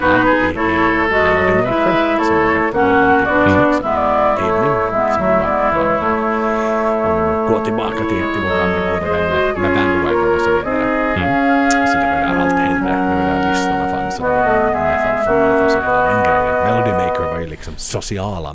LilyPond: <<
  \new Staff \with { instrumentName = "flute" } { \time 4/4 \tempo 4 = 110 b'4 cis''4 dis''4 e''4 | cis''4 fis''4 d''4 e''16 d''8. | cis''4 e''4 d''8 cis''4.~ | cis''2.~ cis''8 dis''8~ |
dis''4. cis''2 dis''8~ | dis''8 f''2 gis''4 fis''8~ | fis''2 dis''4 e''4~ | e''4 dis''2. | }
  \new Staff \with { instrumentName = "oboe" } { \time 4/4 fis'8 gis'8 a'2 b'4 | a'4 fis'2 e'4~ | e'1~ | e'2~ e'8 cis''4.~ |
cis''8 c''4 gis'4 ais'4 gis'8~ | gis'2.~ gis'8 ais'8~ | ais'2 fis'4 gis'4 | fis'1 | }
  \new Staff \with { instrumentName = "clarinet" } { \time 4/4 dis'4 e'4 fis'4 e'4~ | e'4 cis'4 d'4 b4 | a4 b8 a8 b8 gis8 a4~ | a2~ a8 e'4 a'8~ |
a'8 gis'8 fis'8 f'2 dis'8~ | dis'8 cis'2.~ cis'8~ | cis'2 b2 | cis'4 b2. | }
  \new Staff \with { instrumentName = "bassoon" } { \time 4/4 b4 a4 gis8 fis8 gis4 | a4 ais4 b4 gis4 | a4 gis8 fis8 gis8 e8 a4~ | a2. gis8 fis8~ |
fis8 gis4 cis'4 ais4 c'8~ | c'8 cis'2 f4 fis8~ | fis2 b8 a8 gis4 | ais4 b2. | }
>>